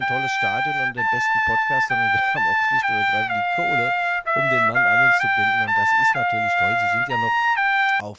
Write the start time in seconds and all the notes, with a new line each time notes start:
0.00 G5
0.96 A5
1.89 G5
2.36 A5
2.82 G5
3.29 F5
4.25 E5
4.74 F5
5.19 G5
5.67 A5
6.14 F5
7.09 A#5
7.56 G5